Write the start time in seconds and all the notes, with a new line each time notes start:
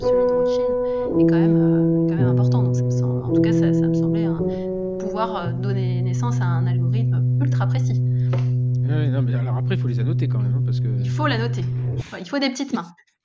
0.01 B3
1.12 E3
2.18 B2
3.28 E3
4.38 F#3
5.44 B2